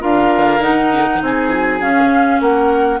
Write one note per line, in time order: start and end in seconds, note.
0.00 0.60 D4
0.00 0.60 F4
0.00 1.19 A#4
0.00 0.62 F5
0.60 1.19 D#4
0.60 1.80 D#4
0.60 1.21 F#5
1.22 1.80 C4
1.22 2.41 G#4
1.22 1.81 G#5
1.80 2.40 C#4
1.80 2.99 C#4
1.80 2.40 F5
2.40 3.00 A#3
2.40 3.00 A#4
2.40 3.00 F#5